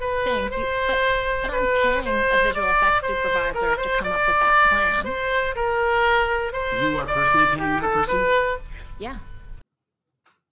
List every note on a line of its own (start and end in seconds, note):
0.00 0.50 B4
0.50 1.51 C5
1.52 2.02 B4
2.04 2.54 C5
2.54 3.02 D5
3.02 3.52 C5
3.54 3.77 A#4
3.77 4.02 C5
4.03 5.04 D5
5.04 5.55 C5
5.55 6.52 A#4
6.52 7.03 C5
7.07 7.58 D5
7.58 7.81 G4
7.81 8.06 A4
8.07 8.57 B4